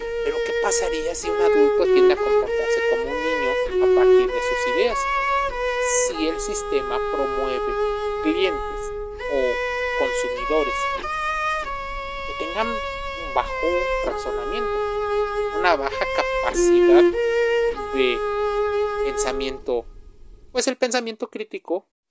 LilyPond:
\new Staff \with { instrumentName = "viola" } { \time 4/4 \tempo 4 = 98 ais'2 gis'4 fis'8 gis'8 | ais'4 b'4 fis'4 b'4 | cis''4 b'4 gis'2~ | gis'2. b'4~ |
b'4 cis''4 dis''4 cis''4~ | cis''2 c''4 gis'4~ | gis'2 c''4 f'4 | ais'4 gis'2. | }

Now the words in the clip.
Pero ¿qué pasaría si un adulto tiende a comportarse como un niño a partir de sus ideas? Si el sistema promueve clientes o consumidores que tengan un bajo razonamiento, una baja capacidad de pensamiento, pues el pensamiento crítico